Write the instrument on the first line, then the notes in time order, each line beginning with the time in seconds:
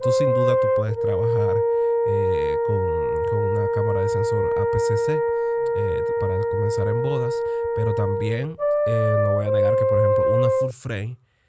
horn
0.00 C5
0.88 A#4
8.58 D5
9.44 C5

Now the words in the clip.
Tú sin duda tú puedes trabajar eh, con, con una cámara de sensor APC-C eh, para comenzar en bodas, pero también eh, no voy a negar que, por ejemplo, una full frame